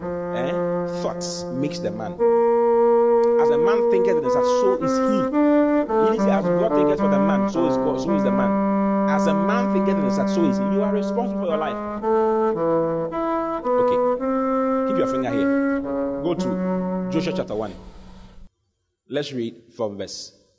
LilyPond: \new Staff \with { instrumentName = "bassoon" } { \time 4/4 \tempo 4 = 110 f1 | ais2.~ ais8. b16~ | b8. c'4 d'4 a8 g8 f16~ | f16 d8 g4 c4 g4~ g16~ |
g1~ | g4 gis4 a4 e4 | e'4 b4 c'2 | cis'4 cis4 fis2 | }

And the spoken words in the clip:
Eh? Thoughts makes the man. As a man thinketh in his heart, so is he. He didn't say, as God thinketh for the man, so is God, so is the man. As a man thinketh in his heart, so is he. You are responsible for your life. Okay. Keep your finger here. Go to Joshua chapter 1. Let's read from verse,